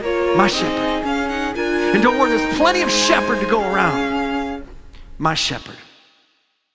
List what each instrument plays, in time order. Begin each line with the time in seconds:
0.00 cello A#3, viola F4, flute A#4, violin C#5
0.51 cello C4, viola D#4, flute G#4, violin D#5
1.03 viola C#4, cello C#4, violin F5
1.28 viola D#4, violin F#5
1.54 cello D4, viola F4, flute A#4, violin G#5
2.05 cello D#4, viola D#4, violin G5
2.56 cello G#3, flute C5, violin G#5
3.57 viola C#4, cello C#4, flute G#4, violin F5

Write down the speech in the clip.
my shepherd. And don't worry, there's plenty of shepherd to go around. My shepherd.